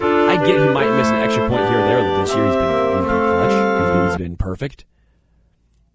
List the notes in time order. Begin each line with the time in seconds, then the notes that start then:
0.00 D4 F4 A4
0.38 G4 B4
0.75 A3 E4 A4 C5
1.50 B3 D4 G4 D5
2.27 C4 E5
2.66 A#3
3.02 A3 A4 F5
3.40 G3
3.79 F3